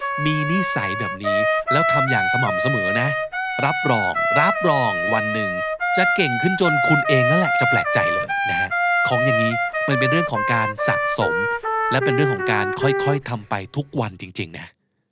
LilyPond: \new Staff \with { instrumentName = "trumpet" } { \time 4/4 \tempo 4 = 145 cis''2. dis''4 | e''4 fis''4 dis''2 | fis''2 e''4 dis''4~ | dis''2 f''4 fis''4 |
f''4 dis''4 f''4 d''4 | g''4 f''4 dis''4 f''8 dis''8 | d''4 c''4 d''4 ais'4 | a'4 g'4 fis'4 g'4 | }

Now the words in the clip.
มีนิสัยแบบนี้แล้วทำอย่างสม่ำเสมอนะรับรอง รับรองวันหนึ่งจะเก่งขึ้นจนคุณเองนั่นแหละจะแปลกใจเลยนะฮะของอย่างนี้มันเป็นเรื่องของการสะสมและเป็นเรื่องของการค่อยๆทำไปทุกวันจริง ๆ นะ